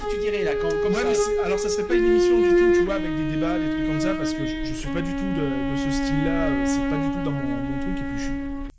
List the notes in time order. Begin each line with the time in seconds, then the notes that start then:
0.00 G#4
1.89 F4
2.88 D#4
4.84 C#4